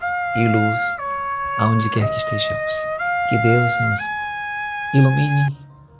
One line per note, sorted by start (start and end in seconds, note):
0.00 0.98 F5
0.98 1.98 C#5
2.00 2.99 D#5
2.99 3.99 F5
3.99 5.48 G#5